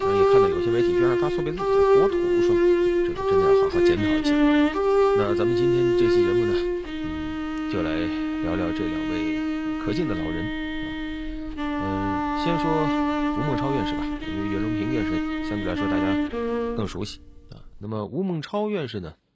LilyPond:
\new Staff \with { instrumentName = "viola" } { \time 4/4 \tempo 4 = 114 g'4 f'2 g'4 | f'2 g'4 f'8 dis'8 | d'4 g'4 f'2~ | f'4 dis'2.~ |
dis'1~ | dis'2 d'2~ | d'2. dis'4~ | dis'2 d'4 ais4 | }